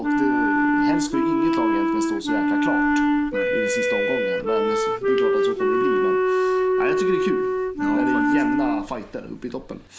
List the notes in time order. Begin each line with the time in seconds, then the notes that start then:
0.00 D4
1.10 E4
2.24 D4
3.31 B4
4.43 A4
5.01 G4
5.56 F#4
7.75 D4